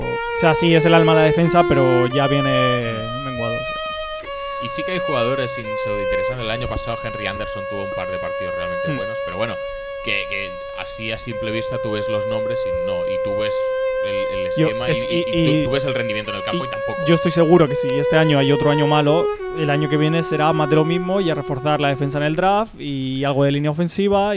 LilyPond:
\new Staff \with { instrumentName = "violin" } { \time 4/4 \tempo 4 = 85 ais'4 a'4 f'4 d''4 | dis''2 cis''2 | c''4 cis''2.~ | cis''1 |
c''1~ | c''2. cis''4~ | cis''4 b'4 ais'4 gis'8 fis'8~ | fis'1 | }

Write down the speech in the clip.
O sea, sí, es el alma de la defensa, pero ya viene menguado. O sea. Y sí que hay jugadores sin pseudo interesantes. El año pasado Henry Anderson tuvo un par de partidos realmente Hmm. buenos, pero bueno, que, que así a simple vista tú ves los nombres y no, y tú ves el, el Yo- esquema es- y, y- y- y tú, y- tú ves el rendimiento en el campo y, Y tampoco. Yo estoy seguro que si este año hay otro año malo, el año que viene será más de lo mismo y a reforzar la defensa en el draft y algo de línea ofensiva.